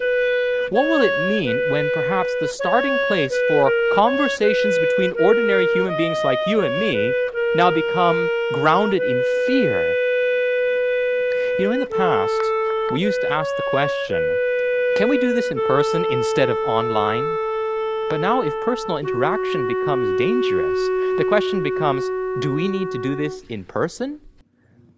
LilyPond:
\new Staff \with { instrumentName = "clarinet" } { \time 4/4 \tempo 4 = 82 b'4 cis''4 b'4. cis''8~ | cis''8 b'8 ais'8 cis''8 b'4 ais'4 | dis''4 cis''8 b'8 ais'2~ | ais'16 b'2.~ b'8.~ |
b'16 a'4. b'8 cis''4 b'8.~ | b'4~ b'16 a'2~ a'8.~ | a'2 fis'2~ | fis'1 | }